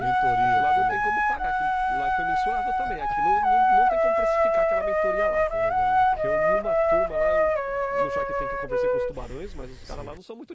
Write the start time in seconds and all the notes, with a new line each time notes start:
0.00 F#5
0.89 G#5
1.37 F#5
2.98 G#5
3.43 F#5
3.89 E5
4.80 D#5
5.50 E5
5.70 F#5
6.16 D#5
6.63 E5
7.09 D#5
7.56 C#5
8.68 B4